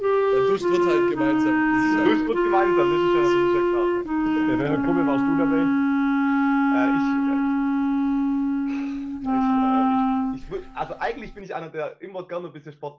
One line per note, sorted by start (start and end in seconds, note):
0.00 0.58 G4
0.60 1.13 F4
1.13 2.29 D#4
2.32 4.04 F4
4.04 4.62 D#4
4.64 9.22 C#4
9.22 10.37 C4